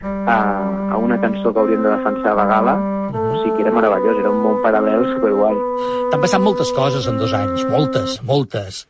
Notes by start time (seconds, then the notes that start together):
0.01 G3
1.54 C4
2.35 G3
3.12 A3
3.90 B3
4.71 C4
5.46 B3
7.01 C4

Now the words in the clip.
a, a una cançó que hauríem de defensar a la gala, uh -huh. o sigui que era meravellós, era un món paral·lel superguai. T'han passat moltes coses en dos anys, moltes, moltes.